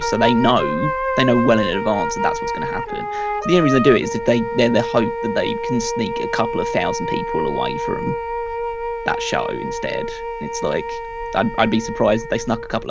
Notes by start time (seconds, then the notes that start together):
0.00 A#4
0.58 C5
1.71 A#4
2.86 G#4
3.41 D#5
4.01 A#4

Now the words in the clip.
So they know they know well in advance that that's what's going to happen. So the only reason they do it is if they they're the hope that they can sneak a couple of thousand people away from that show instead. And It's like I'd, I'd be surprised if they snuck a couple